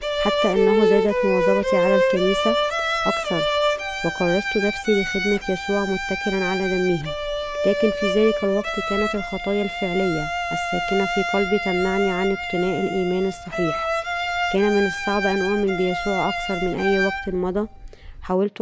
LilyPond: \new Staff \with { instrumentName = "violin" } { \time 4/4 \tempo 4 = 111 d''4 a'4 b'4 c''4 | d''4 e''4 d''4 g''4~ | g''4 fis''4 g''2~ | g''4 d''2. |
e''4 f''2.~ | f''1~ | f''4 e''4 f''4 g''4~ | g''4 f''2 g''4 | }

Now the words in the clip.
حتى أنه زادت مواظبتي على الكنيسة أكثر وكرست نفسي لخدمة يسوع متكلا على دمه. لكن في ذلك الوقت كانت الخطايا الفعلية الساكنة في قلبي تمنعني عن اقتناء الإيمان الصحيح. كان من الصعب أن أؤمن بيسوع أكثر من أي وقت مضى. حاولت